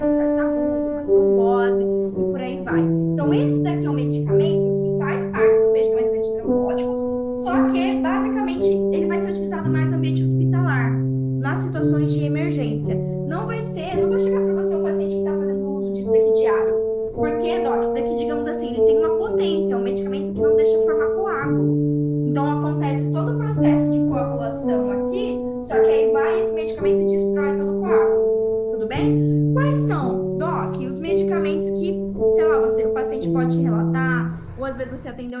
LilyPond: \new Staff \with { instrumentName = "tuba" } { \time 4/4 \tempo 4 = 56 d'4 g4 fis8 e8 d4 | g4 a4 b4 c'4 | g4 c2 d4 | fis4 g2 a4 |
ais4. a8 g4 a4 | d2 d'8 cis'8 b4 | a4 g4 a4 d4 | fis4 g4 a4 e4 | }